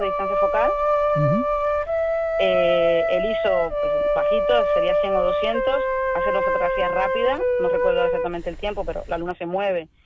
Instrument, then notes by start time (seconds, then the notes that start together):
flute
0.00 D5
1.85 E5
3.69 D5
5.53 C5
7.38 B4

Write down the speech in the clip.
de distancia focal. Eh, el ISO, pues bajito, sería 100 o 200. Hacer una fotografía rápida, no recuerdo exactamente el tiempo, pero la luna se mueve,